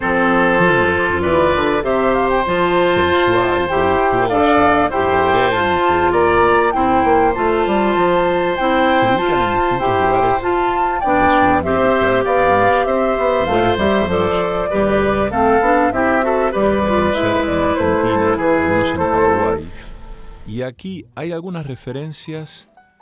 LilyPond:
<<
  \new Staff \with { instrumentName = "flute" } { \time 4/4 \tempo 4 = 98 c''2 d''4 e''8 f''16 g''16 | a''2 g''4 f''4 | g''4 a''4 ais''4 g''4 | a''2 g''4 a''4 |
g''4 a''4 g''4 e''4 | f''4 e''4 f''8 e''8 d''4~ | d''4 f''4 e''4 d''4 | e''8 d''8 c''4 b'4 c''4 | }
  \new Staff \with { instrumentName = "oboe" } { \time 4/4 a'2 b'4 c''4~ | c''2. d''4 | c''2 d''4 c''4~ | c''1~ |
c''2 d''4 c''4 | d''4 c''2. | b'4 a'4 g'8 a'8 b'4~ | b'4. a'8 gis'4 a'4 | }
  \new Staff \with { instrumentName = "clarinet" } { \time 4/4 c'4 f'2 g'4 | f'2 g'4 a'4 | g'4 f'2 e'4 | f'2 e'4 f'4 |
g'4 f'4 d'4 g'4~ | g'2 f'8 g'8 a'4 | g'4 c'8 d'8 e'8 fis'8 g'8 f'8 | e'1 | }
  \new Staff \with { instrumentName = "bassoon" } { \time 4/4 f2 e8 d8 c4 | f4 f'4 e'4 d'4 | e'4 f'4 ais4 c'8 ais8 | a8 g8 f4 c'4 f'4 |
e'4 f'4 b4 c'4 | b4 c'8 b8 a8 g8 f4 | g4 a8 b8 c'4 g4 | gis4 a4 e4 a4 | }
>>